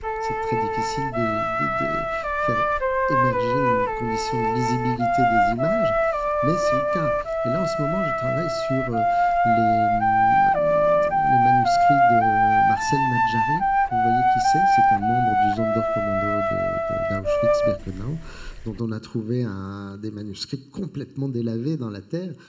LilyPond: \new Staff \with { instrumentName = "flute" } { \time 4/4 \tempo 4 = 108 a'2 e''2 | d''4 c''4 b'4 a'4~ | a'4 f''4 e''4 d''4~ | d''4 e''2. |
f''2 g''4 d''4 | g''4 f''4 g''4 a''4~ | a''8 g''8 fis''4 g''4 fis''4 | e''2. d''4 | }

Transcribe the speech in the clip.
c'est très difficile de, faire émerger une condition de lisibilité des images, mais c'est le cas. Et là, en ce moment, je travaille sur euh, les, mm, les manuscrits de Marcel Nadjari. Vous voyez qui c'est? C'est un membre du Sonderkommando d'Auschwitz-Birkenau, dont on a trouvé un, des manuscrits complètement délavés dans la terre.